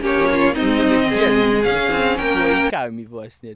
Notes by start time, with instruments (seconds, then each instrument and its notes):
0.00 cello A#3, viola C#4, violin G4 C#5
0.32 violin F4
0.53 viola C4, cello C4, violin D#4 D#5
1.09 cello G#3, violin G#4
1.63 viola C#4, cello C#4, violin F5
1.91 cello C4
2.17 cello A#3, violin A#4 G5